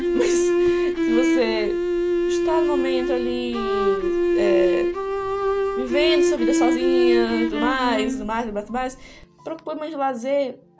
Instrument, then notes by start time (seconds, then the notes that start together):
viola
0.00 F4
0.96 E4
1.41 F4
3.53 G4
4.01 F4
4.94 G4
5.89 F4
6.38 E4
6.79 F4
7.29 E4
7.52 D4
7.76 C4